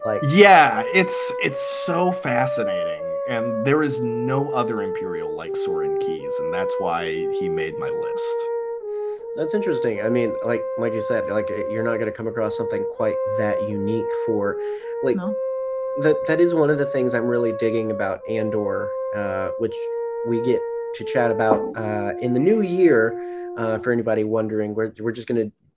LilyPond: \new Staff \with { instrumentName = "horn" } { \time 4/4 \tempo 4 = 80 d''4 b'4 cis''4 d''4 | cis''4 a'2~ a'16 g'8.~ | g'16 b'4 g'4 ais'4. gis'16~ | gis'16 ais'4 c''2~ c''8.~ |
c''16 ais'4 c''4 ais'4 gis'8 ais'16~ | ais'16 c''2 cis''4.~ cis''16~ | cis''16 c''2 ais'4.~ ais'16 | a'4 f'2. | }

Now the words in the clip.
Like yeah it's it's so fascinating and there is no other imperial like Soran Keize and that's why he made my list that's interesting. I mean, like like you said, like eh, you're not going to come across something quite that unique for like No. that that is one of the things I'm really digging about Andor, uh, which we get to chat about uh, in the new year. Uh, for anybody wondering, we're we're just going to